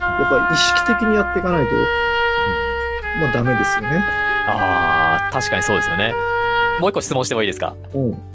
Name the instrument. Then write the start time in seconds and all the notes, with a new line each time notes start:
oboe
0.00 F4
1.51 A#4
3.02 G#4
3.44 G4
3.81 G#4
4.56 G4
5.33 G#4
6.10 A#4